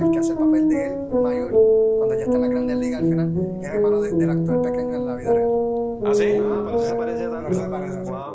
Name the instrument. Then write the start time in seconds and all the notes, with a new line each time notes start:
tuba
0.00 E4
0.34 D#4
0.72 C#4
1.11 B3
1.51 A3
2.26 B3
2.98 E3
3.34 F#3
3.72 G#3
4.11 E3
4.48 B3
5.25 A#3
6.00 G#3
6.70 A#3
7.48 F#3